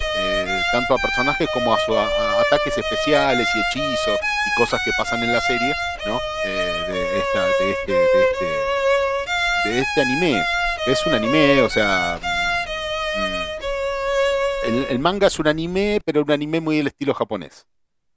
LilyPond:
\new Staff \with { instrumentName = "violin" } { \time 4/4 \tempo 4 = 128 dis''4 f''4 g''4 dis''4 | d''2 dis''4 f''4 | dis''4 gis''4 fis''8. f''4~ f''16~ | f''8. dis''2 cis''4~ cis''16~ |
cis''8. c''4 cis''2 f''16~ | f''8. fis''16 gis''4 f''4 dis''4 | cis''4 fis''4 f''4 dis''4~ | dis''4 cis''2. | }